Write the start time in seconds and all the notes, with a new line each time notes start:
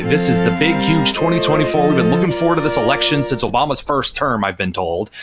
0.00 F3 C4 A4 F5
0.58 G3 A#4
1.14 A3 F4 C5 D#5
1.72 F3 A4
2.27 A#3 A#4 D5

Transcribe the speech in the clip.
This is the big, huge 2024. We've been looking forward to this election since Obama's first term, I've been told.